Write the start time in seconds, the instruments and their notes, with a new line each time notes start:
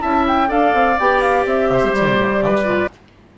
0.00 bassoon C#4, clarinet E4, oboe E5, flute A5
0.27 flute G5
0.47 bassoon D4, clarinet A4, oboe D5, flute F5
0.73 bassoon C4
0.99 bassoon B3, clarinet G4, flute G5
1.21 flute F5
1.45 bassoon C4, flute E5
1.72 oboe C5
1.92 bassoon G3, flute D5
2.45 oboe B4
2.64 clarinet F4